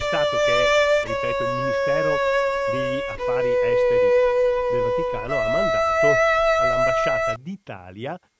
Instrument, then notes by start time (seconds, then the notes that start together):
violin
0.00 D5
1.06 C#5
3.18 B4
5.28 E5